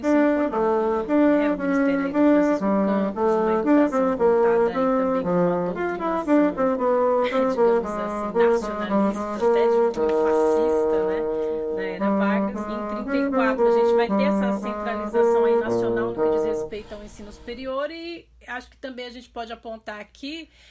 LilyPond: \new Staff \with { instrumentName = "bassoon" } { \time 4/4 \tempo 4 = 115 d'4 a4 d'4 cis'4 | d'4 g4 a4 d'8 c'8 | ais4 c'4 f4 f'8 e'8 | d'8 c'8 b4 c'8 ais8 gis4 |
ais8 gis8 g8 gis8 ais4 dis4~ | dis2. g4 | gis4 cis'8 c'8 ais4 g4 | gis4 ais4 ais,4 dis4 | }